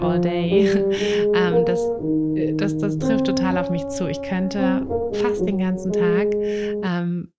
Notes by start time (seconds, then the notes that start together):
0.00 F3
0.50 G3
0.99 G#3
1.51 A#3
1.99 D#3
3.01 C4
3.50 C#4
4.58 C4
4.89 A#3
5.10 G#3
5.39 F#3
5.89 G#3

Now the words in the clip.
all day, ähm, das, äh, das, das trifft total auf mich zu. Ich könnte fast den ganzen Tag ähm,